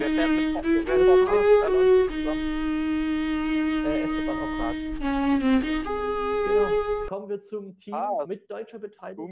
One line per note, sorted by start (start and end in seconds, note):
0.00 0.60 D#4
0.63 0.84 E4
0.87 1.26 F#4
1.26 1.66 G#4
1.66 2.08 F#4
2.09 5.00 D#4
5.00 5.41 C#4
5.41 5.62 C4
5.62 5.83 D#4
5.84 7.08 G#4